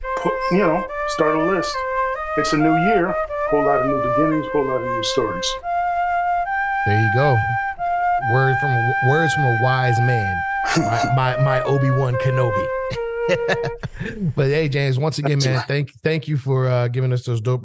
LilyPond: \new Staff \with { instrumentName = "flute" } { \time 4/4 \tempo 4 = 139 c''2 d''2 | c''4 dis''4 f''4 dis''8 d''8 | dis''4 d''4 c''2~ | c''4 f''2 g''4~ |
g''2 f''4 g''4~ | g''1~ | g''4 f''4 dis''4 cis''4 | c''2 ais'2 | }